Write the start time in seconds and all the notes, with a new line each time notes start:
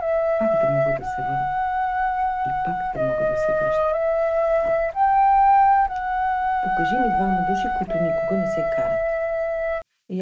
0.00 E5
0.99 F#5
2.95 D#5
3.93 E5
4.94 G5
5.87 F#5
7.87 E5